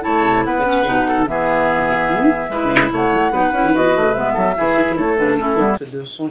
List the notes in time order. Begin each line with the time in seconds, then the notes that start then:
0.00 E4 C#5 A5
0.06 A3
0.44 B3 B4 F#5
0.63 C#4
0.85 B2 D#4
1.07 A4
1.27 E3 B3 G#4 E5
2.48 G#3 E4 B4
2.92 A3 C#5 F#5
3.31 B3 D#4 B4
3.51 C#4 E4
3.73 B3 F#4 D#5
3.96 A3
4.13 G#3 B3 E5
4.33 F#3 A4
4.55 E3 E4 G#4
4.95 A3 A4 C#5
5.17 D4 B4
5.35 C#4 E4 A4
5.56 G3 B3